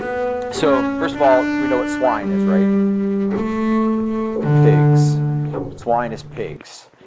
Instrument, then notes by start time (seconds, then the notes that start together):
double bass
0.00 B3
0.57 C#4
1.13 D4
2.21 G3
3.36 A3
4.43 D3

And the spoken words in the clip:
So, first of all, we know what swine is, right? Pigs. Swine is pigs.